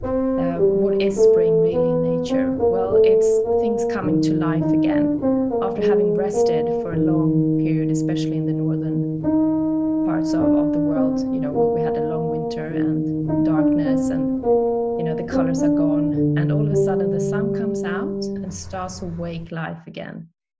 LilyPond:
\new Staff \with { instrumentName = "tuba" } { \time 4/4 \tempo 4 = 104 c'4 g4 a4 b4 | c'8 ais8 a4 ais4 dis4 | dis'8 d'8 c'8 ais8 gis4 ais4 | dis1 |
dis'2 d'4 c'4 | ais2 dis4 dis'8 d'8 | c'4 ais4. c'8 d'4 | d4 g2. | }